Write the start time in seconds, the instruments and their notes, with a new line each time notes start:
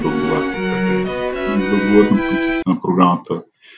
0.00 cello A#3, viola C#4, violin F#4 F#5
0.52 cello F#3, viola F#4, violin A#4
1.04 cello B3, violin B4 D#5
1.33 cello C#4, violin E5
1.58 cello D#4, violin F#5
2.12 cello E4, viola E4, violin G5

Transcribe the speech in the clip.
да отговарят на определени изисквания, за да отговарят на политиките на програмата.